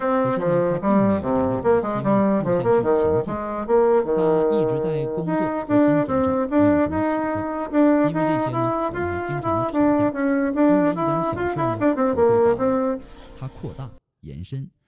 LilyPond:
\new Staff \with { instrumentName = "bassoon" } { \time 4/4 \tempo 4 = 148 c'4 f4 g4 c4 | ais8 gis8 g4 f8 ais8 dis4 | gis4 ais4 dis2~ | dis4 dis'4 d'4 c'4 |
d'4 dis'2 d'4 | dis'4 e'4 f'4~ f'16 e'8. | d'4 cis'4 d'4 e'4 | f'8 e'8 d'8 c'8 ais4 c'4 | }